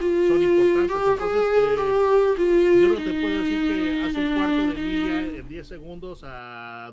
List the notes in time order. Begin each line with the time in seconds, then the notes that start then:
0.00 F4
0.89 G4
1.19 G#4
1.76 G4
2.37 F4
2.97 D#4
4.14 D4
4.76 D#4